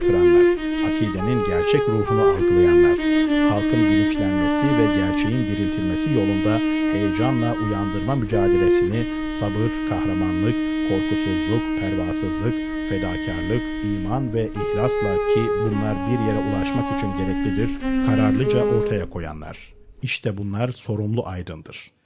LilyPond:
\new Staff \with { instrumentName = "viola" } { \time 4/4 \tempo 4 = 101 f'4 dis'4 gis'4. g'8 | f'4 dis'8 d'8 dis'4 d'4~ | d'4 dis'2.~ | dis'2 f'4 dis'4~ |
dis'1~ | dis'1~ | dis'8 gis'2 cis'4.~ | cis'2 c'4 gis4 | }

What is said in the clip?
kıranlar, akidenin gerçek ruhunu algılayanlar, halkın bilinçlenmesi ve gerçeğin diriltilmesi yolunda heyecanla uyandırma mücadelesini sabır, kahramanlık, korkusuzluk, pervasızlık, fedakarlık, iman ve ihlasla ki bunlar bir yere ulaşmak için gereklidir, kararlıca ortaya koyanlar. İşte bunlar sorumlu aydındır.